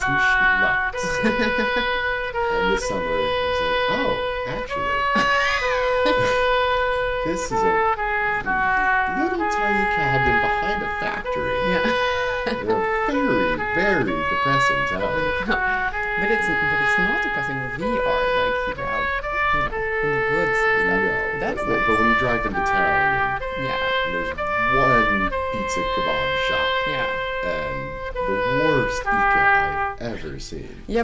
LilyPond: \new Staff \with { instrumentName = "oboe" } { \time 4/4 \tempo 4 = 64 fis'4 b'4. ais'8 b'4~ | b'4 cis''4 b'2 | a'8 gis'8 fis'4 gis'2 | b'4. a'8 b'8 gis'8 cis''4 |
b'8 fis'8 gis'2 b'4 | cis''8 d''8 a'2 d''4 | g'4 c''4 d''4 c''4~ | c''2 b'4 g'4 | }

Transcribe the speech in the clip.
some schnapps. And, and this summer it was like, oh, actually, this is a little tiny cabin behind a factory Yeah. in a very, very depressing town. but it's but it's not depressing where we are. Like you were out, you know, in the woods and stuff. No, that's but, nice. but when you drive into town and yeah, and there's one pizza kebab shop yeah, and the worst Ica I've ever seen. yeah.